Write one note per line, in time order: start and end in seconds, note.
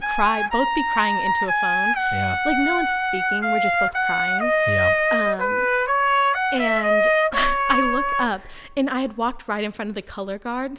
0.00 0.49 G#5
0.50 1.47 A#5
1.47 1.95 G#5
1.95 3.41 F#5
3.41 3.90 F5
3.94 4.40 F#5
4.40 5.37 D#5
5.39 5.87 B4
5.87 6.34 C#5
6.34 6.58 F#5
6.59 6.82 E5
6.82 7.31 D#5
7.32 8.30 C#5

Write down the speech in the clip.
cry, both be crying into a phone. Yeah. Like no one's speaking. We're just both crying. yeah. Um, and I look up and I had walked right in front of the color guard.